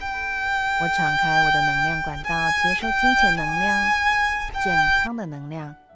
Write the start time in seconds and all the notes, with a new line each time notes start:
0.00 G5
2.24 G#5
2.81 G5
3.37 G#5
4.53 G5